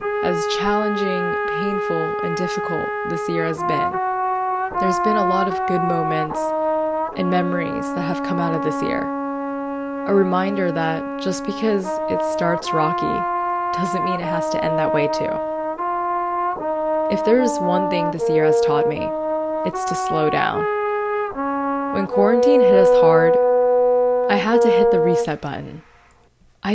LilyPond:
\new Staff \with { instrumentName = "trombone" } { \time 4/4 \tempo 4 = 76 gis'1~ | gis'8 f'8 fis'4 f'4 fis'4 | dis'4 cis'2.~ | cis'2. dis'4 |
f'2 dis'2 | f'4 dis'4 d'4 ais4 | dis'4 fis'4 gis'4 cis'4 | b2. ais4 | }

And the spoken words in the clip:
as challenging, painful, and difficult this year has been, there's been a lot of good moments and memories that have come out of this year. A reminder that just because it starts rocky doesn't mean it has to end that way too. If there's one thing this year has taught me, it's to slow down. When quarantine hit us hard, I had to hit the reset button. I